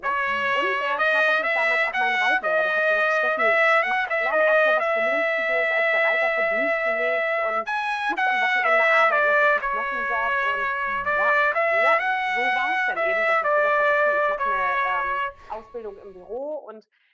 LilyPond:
\new Staff \with { instrumentName = "trumpet" } { \time 4/4 \tempo 4 = 125 cis''2 dis''4 e''4 | fis''4 dis''2 e''4 | fis''8 e''8 dis''4 e''2~ | e''1 |
gis''4 fis''4 e''4 d''4 | cis''2. d''4 | e''4 fis''2 e''4 | d''2 cis''2 | }